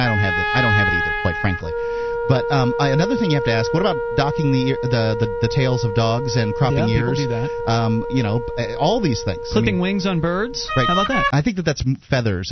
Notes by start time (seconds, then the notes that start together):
0.04 G#4
1.61 A#4
10.67 D#5
11.11 C#5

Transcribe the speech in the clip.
I don't have the I don't have it either, quite frankly. But um, I, another thing you have to ask: What about docking the the the, the tails of dogs and cropping yeah, ears? People do that. Um, you know, all these things. Clipping I mean, wings on birds. Right. How about that? I think that that's feathers.